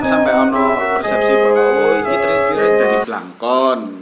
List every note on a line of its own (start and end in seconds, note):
0.00 0.52 C4
0.00 0.51 D#4
0.00 0.52 D#5
0.00 0.26 G#5
0.26 0.51 F#5
0.51 1.03 C#4
0.51 0.77 E4
0.51 0.78 G#4
0.51 1.02 E5
0.79 1.03 F#4
0.79 1.04 A#4
1.02 2.05 G#3
1.02 2.81 G#4
1.02 2.04 C5
1.02 1.53 D#5
1.54 2.04 F#5
2.04 2.54 C#4
2.04 2.55 C#5
2.04 2.54 E5
2.54 3.04 G#3
2.54 3.04 C5
2.54 3.04 D#5
2.81 3.04 F#4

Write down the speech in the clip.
sampai ono persepsi bahwa oh iki terinspirasi dari Blangkon